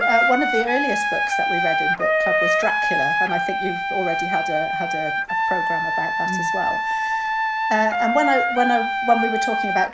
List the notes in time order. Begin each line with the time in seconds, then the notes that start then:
0.00 F5
0.32 F#5
0.67 G#5
1.29 G5
1.99 D#5
2.62 G#5
3.28 G5
5.27 A5
7.91 F5
8.56 G5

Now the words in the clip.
uh, one of the earliest books that we read in book club was Dracula, and I think you've already had a had a, a program about that mm. as well. Uh, and when I when I when we were talking about